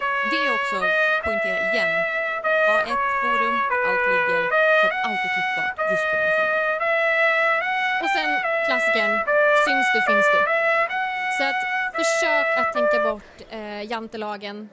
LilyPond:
\new Staff \with { instrumentName = "trumpet" } { \time 4/4 \tempo 4 = 146 cis''2 dis''4 e''4~ | e''2 dis''4 cis''4~ | cis''4 b'2 dis''4 | fis''2 dis''2~ |
dis''8 e''2 fis''4 g''8 | fis''8 e''2 d''4 fis''8~ | fis''8 d''4 e''4 fis''4.~ | fis''4 e''2 d''4 | }